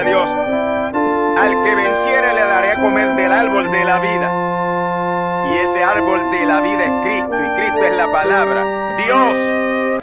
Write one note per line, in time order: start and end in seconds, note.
0.00 0.46 B3
0.00 0.47 D4
0.00 0.93 D5
0.00 0.91 G5
0.46 0.91 C4
0.46 0.93 E4
0.92 1.37 D4
0.92 2.74 F4
0.92 1.82 A4
0.92 1.84 A5
1.40 1.83 C4
1.82 2.73 A#3
1.82 2.73 D5
1.82 3.63 G5
2.74 3.64 C4
2.74 3.65 E4
2.74 6.37 C5
3.63 5.46 F3
3.63 7.29 F4
3.63 7.26 A5
5.48 5.94 F4
5.94 6.37 E4
6.37 6.83 D4
6.37 9.10 D5
6.84 7.27 C4
7.27 7.72 A#3
7.27 8.20 D4
7.27 7.76 G5
7.72 8.17 A3
7.72 9.07 A#5
8.21 9.12 G3
8.21 10.00 G4
9.07 10.00 C4
9.07 10.00 C5
9.07 9.98 D#5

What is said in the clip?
a Dios. Al que venciere le daré a comer del árbol de la vida. Y ese árbol de la vida es Cristo. Y Cristo es la palabra. Dios.